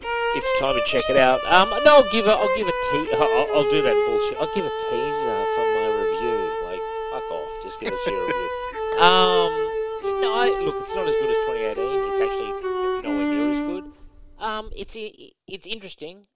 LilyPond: \new Staff \with { instrumentName = "violin" } { \time 4/4 \tempo 4 = 138 ais'4 c''8 d''8 dis''4 d''4~ | d''4. c''8 b'4 a'4 | gis'2 a'2~ | a'1~ |
a'2 b'2 | a'2. g'4~ | g'4 a'2 g'4~ | g'4 fis'4 d'2 | }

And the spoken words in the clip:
it's time to check it out. Um, no, I'll give a, I'll give a te- I'll, I'll do that bullshit. I'll give a teaser for my review. Like, fuck off. Just give us your review. Um, yeah, no, I, look, it's not as good as 2018. It's actually n- nowhere near as good. Um, it's it's interesting.